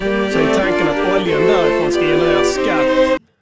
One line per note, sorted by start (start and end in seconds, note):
0.00 0.31 G3
0.00 0.31 A#3
0.00 0.61 G4
0.00 1.27 D5
0.31 0.62 A3
0.31 0.62 C4
0.61 1.25 A#3
0.61 1.26 D4
0.61 0.93 F4
0.94 1.24 G4
1.24 1.91 A3
1.24 1.59 F#4
1.24 1.88 A4
1.24 1.91 C5
1.59 2.54 F4
1.91 2.55 B3
1.91 2.86 G4
1.91 2.56 D5
2.54 3.17 C4
2.54 3.17 D#4
2.54 3.17 C5
2.86 3.17 C5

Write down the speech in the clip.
Så är tanken att oljan därifrån ska generera skatt